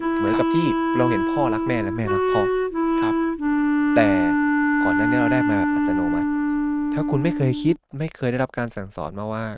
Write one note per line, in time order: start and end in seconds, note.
0.00 2.00 E4
2.04 2.70 F#4
2.70 3.36 E4
3.36 7.75 D4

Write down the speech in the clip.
เหมือนครับกับที่เราเห็นพ่อรักแม่และแม่รักพ่อครับแต่ก่อนหน้านี้เราได้มาแบบอัตโนมัติถ้าคุณไม่เคยคิดไม่เคยได้รับการสั่งสอนมาว่า